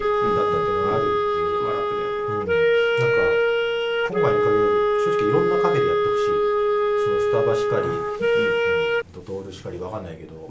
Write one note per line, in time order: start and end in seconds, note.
0.00 2.46 G#4
2.46 4.10 A#4
4.12 8.19 G#4
8.19 9.01 A#4